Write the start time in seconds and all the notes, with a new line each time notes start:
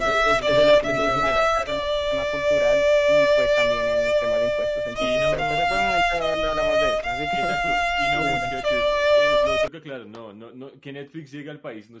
0.00 E5
0.41 D5
0.83 E5
1.66 D5
4.95 D#5
5.38 F5
6.20 D#5
7.03 F5
8.63 D5
9.45 D#5